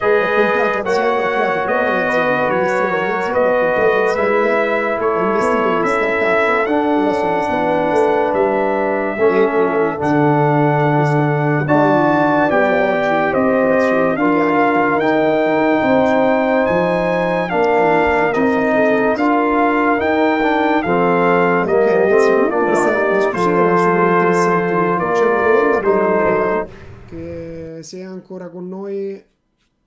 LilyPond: <<
  \new Staff \with { instrumentName = "trumpet" } { \time 4/4 \tempo 4 = 72 dis''4 fis''4 dis''4 cis''4 | dis''4 e''4 cis''4 e''4 | fis''2 e''2 | fis''2 a''4 g''4 |
dis''4 f''4 g''2 | gis''4 f''4 dis''4 f''4 | g''4 f''4 dis''4 d''4 | c''2 d''4 c''4 | }
  \new Staff \with { instrumentName = "horn" } { \time 4/4 b'4 cis''4. b'4 ais'8 | b'2 a'2~ | a'4 b'2 a'4~ | a'2 d''2 |
c''4 ais'2 c''4~ | c''4 ais'4. a'8 ais'4~ | ais'4 a'4 g'4 f'8 g'8 | a'2 ais'4 a'4 | }
  \new Staff \with { instrumentName = "trombone" } { \time 4/4 gis'4 fis'2.~ | fis'4 e'2. | d'2. cis'4 | d'2 fis'4 g'4~ |
g'4 f'4 dis'2~ | dis'4 d'4 dis'4 f'4 | dis'8 d'8 c'4 ais8 c'8 d'8 dis'8 | f'2. dis'4 | }
  \new Staff \with { instrumentName = "tuba" } { \time 4/4 gis4 ais4 b4 fis4 | b8 a8 gis4 a8 b8 cis'4 | d'8 cis'8 b8 a8 g4 a4 | d2 d'4 b4 |
c'4 d'4 dis'4 c'4 | f4 ais4 c'4 d'4 | dis'4 f4 g8 a8 ais4 | f2 ais8 a8 g8 fis8 | }
>>